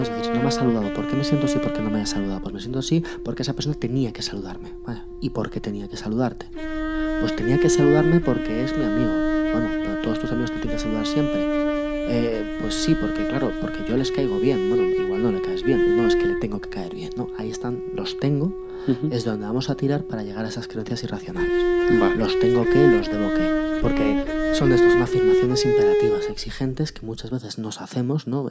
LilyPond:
\new Staff \with { instrumentName = "viola" } { \time 4/4 \tempo 4 = 73 ais4 d'2 f'4~ | f'1 | dis'4 f'4 dis'2~ | dis'4 d'2 dis'4~ |
dis'4 fis'2 f'4 | fis'1~ | fis'2 f'4 fis'8 f'8 | dis'4 cis'8 dis'8 f'8 fis'8 gis'4 | }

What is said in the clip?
Es decir, si no me ha saludado, ¿por qué me siento así porque no me haya saludado? Pues me siento así porque esa persona tenía que saludarme. ¿Y por qué tenía que saludarte? Pues tenía que saludarme porque es mi amigo. Bueno, pero todos tus amigos te tienen que saludar siempre. Eh, pues sí, porque claro, porque yo les caigo bien. Bueno, igual no le caes bien. No, es que le tengo que caer bien. No, ahí están, los tengo, es donde vamos a tirar para llegar a esas creencias irracionales. Los tengo que, los debo que. Porque son estos, son afirmaciones imperativas, exigentes que muchas veces nos hacemos, ¿no?